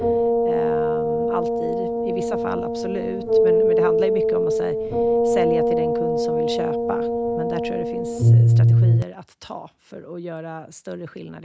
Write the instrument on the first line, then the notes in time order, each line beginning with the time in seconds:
tuba
0.00 A#3
3.26 A3
4.91 A#3
8.20 A#2